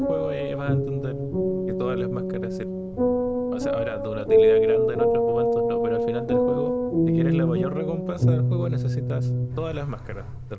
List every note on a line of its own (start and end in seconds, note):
0.00 0.66 C#4
0.68 1.32 C#3
1.32 2.97 F#3
2.97 3.61 B3
3.61 4.26 C#4
4.28 4.94 A3
4.95 6.27 A#3
6.29 6.91 B3
6.91 7.53 E3
7.53 8.19 F#3
8.21 9.53 B2